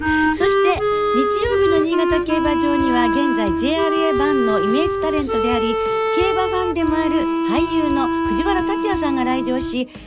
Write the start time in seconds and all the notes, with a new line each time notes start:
0.00 D#4
0.37 G4
0.76 G#4
1.48 G4
1.88 F4
2.25 E4
3.75 G4
5.25 A4
6.76 E4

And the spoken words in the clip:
そして日曜日の新潟競馬場には現在 JRA 版のイメージタレントであり 競馬ファンでもある俳優の藤原竜也さんが来場し